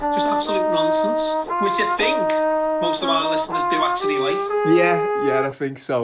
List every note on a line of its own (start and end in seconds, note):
0.00 0.45 D4
0.45 1.46 D#4
1.48 1.99 F4
2.00 3.00 D#4
3.00 3.21 C#4
3.21 3.47 D#4
3.51 4.00 F4
4.00 4.49 G4
4.49 5.50 G#4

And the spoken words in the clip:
Just absolute nonsense, which I think most of our listeners do actually like. Yeah, yeah, I think so.